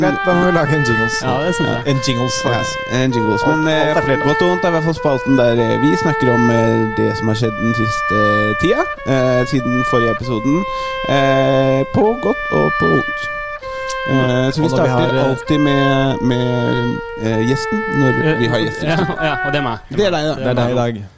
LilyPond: \new Staff \with { instrumentName = "oboe" } { \time 4/4 \tempo 4 = 97 g'4 a'4 ais'4 c''4~ | c''4 ais'4 a'2 | b'4 a'2. | d''2~ d''8 cis''4 d''8~ |
d''8 c''2. d''8~ | d''2 c''4. ais'8~ | ais'4 c''4 ais'2 | a'2~ a'8 g'8 fis'4 | }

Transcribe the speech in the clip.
greit. Da må vi lage en jingles. Ja, det synes jeg. En jingles, Ja, faktisk. en jingles. Men Alt- alt er eh, godt og vondt er i hvert fall spalten der eh, vi snakker om det som har skjedd den siste tida. Eh, siden forrige episoden. Eh, på godt og på vondt. Eh, så vi starter vi har, alltid med, med uh, gjesten når vi har gjester. Ja, ja, og det er meg. Det er deg, da. Det er deg i dag.